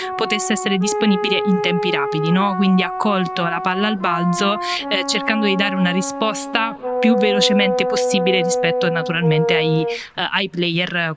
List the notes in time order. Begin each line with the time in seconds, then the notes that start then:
0.00 F#4
0.80 G#4
2.39 F#4
3.99 F4
4.79 C#4
6.79 B3
9.18 A#3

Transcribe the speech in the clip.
potesse essere disponibile in tempi rapidi, no? quindi ha colto la palla al balzo eh, cercando di dare una risposta più velocemente possibile rispetto naturalmente ai, uh, ai player